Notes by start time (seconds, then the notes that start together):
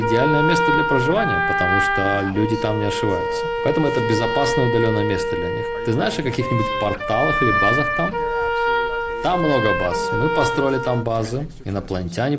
0.00 A#4
1.15 G4
2.34 A#4
6.38 C5
6.99 D5
8.12 A#4
9.32 C5
9.89 A#4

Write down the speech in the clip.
идеальное место для проживания, потому что люди там не ошиваются. Поэтому это безопасное удаленное место для них. Ты знаешь о каких-нибудь порталах или базах там? Там много баз. Мы построили там базы, инопланетяне